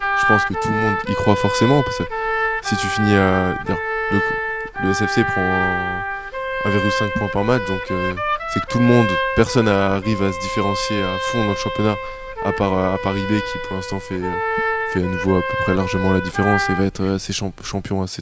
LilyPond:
\new Staff \with { instrumentName = "oboe" } { \time 4/4 \tempo 4 = 114 g'4 a'4 b'2 | a'4 g'2 a'4~ | a'4 g'2. | c''2 b'4 c''8 d''8 |
e''8 c''4. b'4 c''4~ | c''2.~ c''8 a'8 | b'2. a'4~ | a'8 b'8 c''4 b'4 g'4 | }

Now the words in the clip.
Je pense que tout le monde y croit forcément. Parce que si tu finis à. Le, le SFC prend 1,5 points par match. Donc, euh, c'est que tout le monde, personne arrive à se différencier à fond dans le championnat, à part, à part IB qui, pour l'instant, fait, euh, fait à nouveau à peu près largement la différence et va être assez champion assez